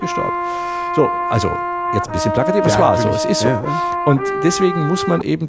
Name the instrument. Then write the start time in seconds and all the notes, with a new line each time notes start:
trombone
0.00 F4
2.07 D#4
3.64 F4
4.17 G4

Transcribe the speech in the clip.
gestorben. So, also jetzt ein bisschen plakativ, es ja, war so, es ist so. Ja, ja. Und deswegen muss man eben,